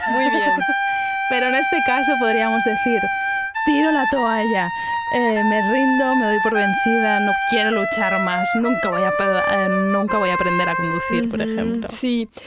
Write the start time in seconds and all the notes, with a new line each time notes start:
0.00 A5
0.59 G5
3.54 A5
4.15 A#5
5.35 A5
6.53 G5
7.71 E5
8.30 F5
8.64 E5
8.92 D5
10.08 C5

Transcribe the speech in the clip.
Muy bien. Pero en este caso podríamos decir, tiro la toalla, eh, me rindo, me doy por vencida, no quiero luchar más, nunca voy a, eh, nunca voy a aprender a conducir, por ejemplo. Sí,